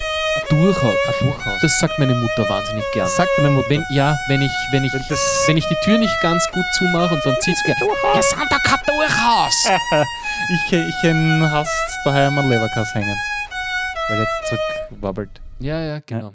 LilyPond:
\new Staff \with { instrumentName = "violin" } { \time 4/4 \tempo 4 = 129 dis''4 cis''2 fis''4 | dis''2 cis''2 | fis''2. cis''4 | dis''4 e''4 fis''4 dis''4 |
gis''4 cis''4 fis''4 gis''4 | ais''2 gis''4 fis''4~ | fis''4 e''8 fis''2~ fis''8 | gis''4 fis''4 e''4 dis''4 | }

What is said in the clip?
Ein Durchhaus. Ein Durchhaus. Das sagt meine Mutter wahnsinnig gern. Das sagt deine Mutter. Wenn, ja, wenn ich, wenn ich, Wenn das- wenn ich die Tür nicht ganz gut zumache und dann zieht es gleich. Wir sind da kein Durchhaus! ich ich hast daheim einen Leberkass hängen. Weil der zurückwabbelt. Ja, ja, genau.